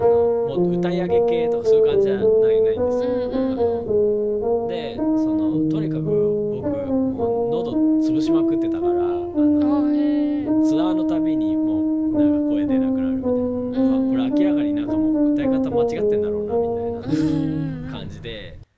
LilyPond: \new Staff \with { instrumentName = "tuba" } { \time 4/4 \tempo 4 = 109 ais4 f4 ais4 a8 g8 | a4 b4 c'8 ais8 gis4 | ais4 dis'4 dis4 gis4 | cis'8 c'8 ais4 dis'4 e'4 |
f'4 d'2 dis'4~ | dis'2 d'4 c'4 | b4 c'4 d'4 dis'8 d'8 | c'8 ais8 gis4 ais4 dis4 | }